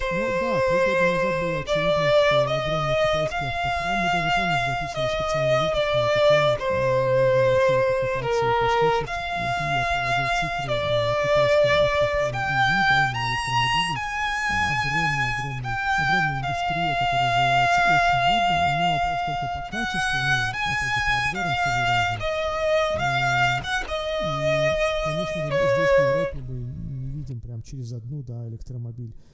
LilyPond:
\new Staff \with { instrumentName = "violin" } { \time 4/4 \tempo 4 = 73 c''2 d''4 dis''4 | f''2 dis''4 d''4 | c''2 ais'4 f''4~ | f''4 d''2 g''4 |
ais''4 gis''2 g''4 | f''1 | fis''4 gis''4 f''4 dis''4 | f''8. fis''16 dis''2 cis''4 | }